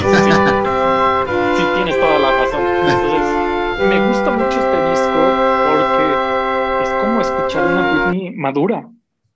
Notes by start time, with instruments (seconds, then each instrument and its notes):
0.00 double bass G3, saxophone G4, flute B4, oboe D5
0.62 double bass C4, flute C5, oboe E5
1.25 double bass D4, saxophone F4, flute B4, oboe F5
1.87 double bass E4, saxophone G4, flute C5, oboe G5
2.48 saxophone F4, double bass F4, flute A4, oboe C5
3.11 double bass D4, oboe F5
3.76 double bass G3, saxophone G4, flute B4
4.37 double bass C4, flute C5, oboe E5
7.49 double bass C#4, saxophone F4, oboe F5
7.81 flute A#4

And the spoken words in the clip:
Sí, sí, Sí, tienes toda la razón. Entonces, me gusta mucho este disco porque es como escuchar una Britney madura,